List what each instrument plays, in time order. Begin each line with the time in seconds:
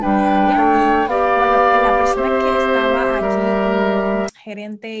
0.00 bassoon G3, clarinet D4, oboe B4, flute G5
0.55 bassoon A3, oboe C#5
1.06 bassoon B3, clarinet G4, oboe D5, flute F5
2.15 bassoon C4, oboe C5, flute E5
3.20 bassoon G3, oboe A#4